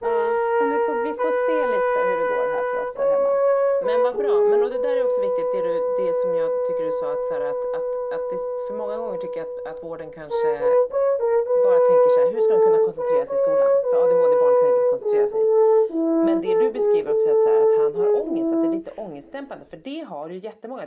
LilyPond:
\new Staff \with { instrumentName = "horn" } { \time 4/4 \tempo 4 = 102 ais'2 b'2~ | b'4 cis''4. b'8 gis'4 | b'1~ | b'1~ |
b'4. ais'8 b'8 cis''8 ais'8 b'8~ | b'4 a'4 b'8 cis''4 b'8~ | b'4. gis'8 a'4 e'4 | a'8 gis'8 a'4. gis'8 e'4 | }